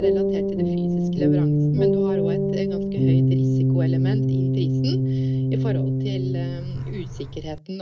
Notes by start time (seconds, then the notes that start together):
0.00 G3
0.56 F3
1.16 D3
1.76 G3
2.96 C3